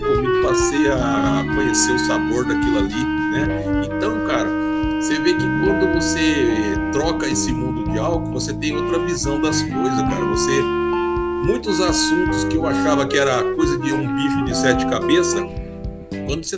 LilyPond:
\new Staff \with { instrumentName = "clarinet" } { \time 4/4 \tempo 4 = 124 gis'8 fis'8 f'8 dis'8 cis'4 dis'4~ | dis'4 d'4 dis'4. d'8 | dis'1~ | dis'1~ |
dis'2 f'4 dis'4 | c'4 f'2. | dis'2 cis'4 gis'8 fis'8 | f'8 dis'8 cis'4 c'4 f'4 | }